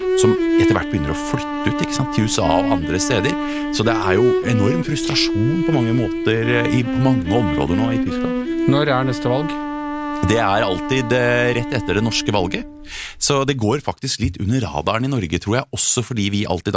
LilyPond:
\new Staff \with { instrumentName = "viola" } { \time 4/4 \tempo 4 = 149 fis'4 e'4 d'2~ | d'2 cis'4 d'4~ | d'4. e'8 fis'4 b4 | e'1 |
d'4 c'4 d'4 c'4 | b4 e'4 d'2~ | d'1~ | d'1 | }